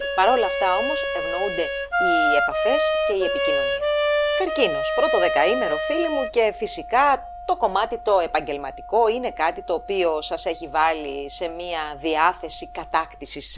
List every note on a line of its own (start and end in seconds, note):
0.00 1.89 C#5
1.91 2.50 F5
2.50 3.13 D#5
3.20 3.80 C#5
3.80 4.43 D5
4.45 6.30 D#5
6.30 13.25 F5